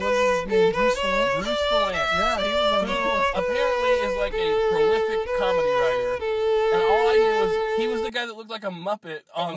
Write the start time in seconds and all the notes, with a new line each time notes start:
0.00 B4
0.49 A4
0.73 B4
0.95 C#5
1.44 D5
1.92 E5
2.37 D5
2.87 C#5
3.34 B4
4.31 A4
5.26 B4
6.19 A4